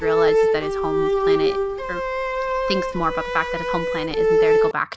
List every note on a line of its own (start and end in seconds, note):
0.00 0.59 A4
0.60 1.78 G4
1.78 2.93 C5
2.93 4.11 B4
4.13 4.71 A4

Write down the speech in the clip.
realizes that his home planet thinks more about the fact that his home planet isn't there to go back